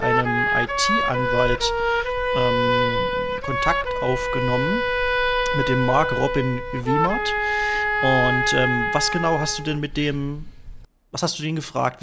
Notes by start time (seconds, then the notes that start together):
0.00 A4
0.24 G#4
0.67 C#5
1.12 B4
1.59 A#4
2.04 B4
3.42 C#5
3.84 B4
6.85 A4
7.08 G#4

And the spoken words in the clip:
einem IT-Anwalt ähm, Kontakt aufgenommen mit dem Mark Robin Wiemert. Und ähm, was genau hast du denn mit dem was hast du den gefragt?